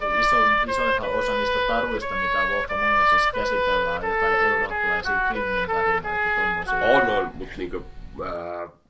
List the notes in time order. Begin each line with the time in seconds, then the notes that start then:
0.00 D5
0.67 C5
1.02 B4
2.01 C#5
2.68 D5
3.33 B4
4.02 A4
4.69 G#4
5.04 F#4
5.34 B4
5.67 A4
6.03 G#4
6.66 F#4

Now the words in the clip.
Iso, isoinhan osa niistä taruista, mitä Wolf Among Usissa käsitellään, on jotain eurooppalaisia krimmin tarinoita ja tommosia. On, on, mutta niinku, ää,